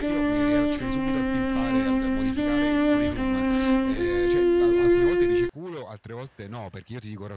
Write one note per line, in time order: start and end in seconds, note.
0.00 0.79 D4
0.80 2.36 C4
2.36 3.15 D4
3.16 3.95 C4
3.97 5.49 F4